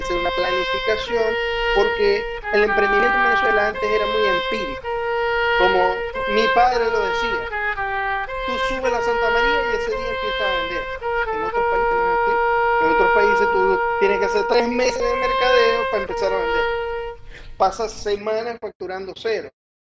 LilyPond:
\new Staff \with { instrumentName = "oboe" } { \time 4/4 \tempo 4 = 112 c''2 ais'2~ | ais'8 gis'8 g'2 c''4~ | c''4 ais'2~ ais'8 c''8~ | c''8 ais'4. gis'8 g'4 c''8~ |
c''8 ais'2 c''4.~ | c''8 ais'8 a'8 ais'2~ ais'8~ | ais'1 | c''2 ais'2 | }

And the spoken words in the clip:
hacer una planificación, porque el emprendimiento en Venezuela antes era muy empírico. Como mi padre lo decía, tú subes la Santa María y ese día empiezas a vender. En otros países no es así. En otros países tú tienes que hacer tres meses de mercadeo para empezar a vender. Pasas semanas facturando cero